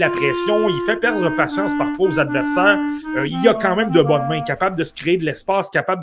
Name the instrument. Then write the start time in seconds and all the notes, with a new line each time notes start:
clarinet
0.00 F4
1.00 D#4
1.47 D4
2.00 D#4
2.25 D4
3.01 D#4
3.29 C4
3.51 A3
3.77 A#3
3.88 C4
4.02 A#3